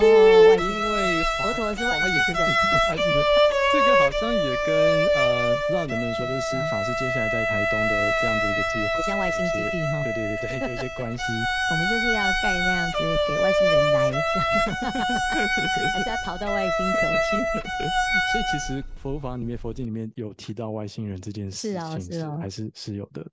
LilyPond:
\new Staff \with { instrumentName = "violin" } { \time 4/4 \tempo 4 = 102 a'4 e''2 fis''4 | e''4 d''4 cis''4 d''4~ | d''2 e''2~ | e''1~ |
e''2. fis''4~ | fis''2 d''2 | e''4 fis''2. | e''2 fis''2 | }